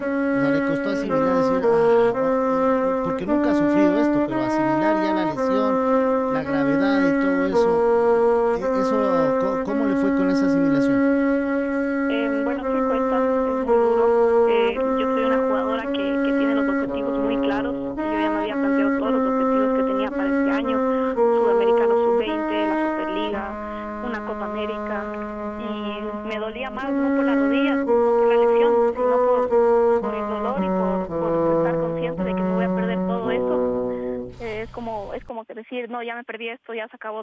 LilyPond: \new Staff \with { instrumentName = "bassoon" } { \time 4/4 \tempo 4 = 56 cis'4 c'8 ais8 c'4 d'4 | dis'4 c'4 cis'4 ais4 | c'4 cis'2~ cis'8. c'16~ | c'8. ais4 c'4 cis'4 cis16~ |
cis8. dis'8 cis'8 c'4 cis'8 c'8 ais16~ | ais8. dis'4 gis2~ gis16~ | gis4 cis'4 ais4 b8 ais8 | gis8 fis8 e4 fis4 b,4 | }